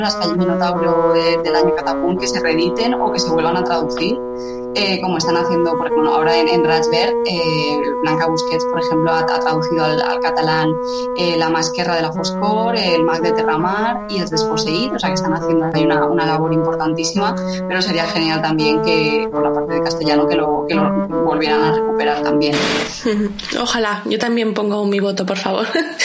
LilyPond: \new Staff \with { instrumentName = "bassoon" } { \time 4/4 \tempo 4 = 84 gis8 fis8 e4 dis8 cis8 b,4~ | b,2.~ b,16 b8.~ | b16 ais2 b4.~ b16~ | b1~ |
b4 fis4 b8 a8 gis4 | a8 gis8 fis8 e8 d4 e4 | fis4 gis4 a4 d8 e8 | d4 g8 e8 a4 d4 | }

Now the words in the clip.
Las que hay Minotauro del año Catapún, que se reediten o que se vuelvan a traducir eh, como están haciendo, por ejemplo, ahora en, en eh, Blanca Busquets, por ejemplo, ha, traducido al, catalán eh, La Masquerra de la Foscor, el Mag de Terramar y el Desposeíd, o sea que están haciendo ahí una, labor importantísima, pero sería genial también que, por la parte de castellano, que lo, que lo volvieran a recuperar también. Ojalá, yo también pongo mi voto, por favor,